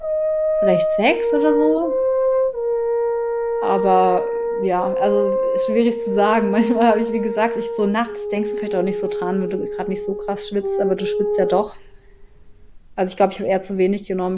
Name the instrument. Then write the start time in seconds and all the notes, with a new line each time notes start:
horn
0.00 D#5
1.07 A#4
1.81 C5
2.53 A#4
4.75 C5
5.85 A#4
8.04 G#4
10.60 G4
10.96 G#4